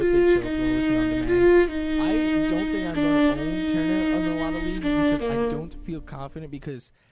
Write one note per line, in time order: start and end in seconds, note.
0.00 0.42 F4
0.43 1.27 D#4
1.27 1.68 F4
1.68 2.93 D#4
2.95 3.35 D4
3.35 4.81 D#4
4.82 5.19 D4
5.19 5.61 A#3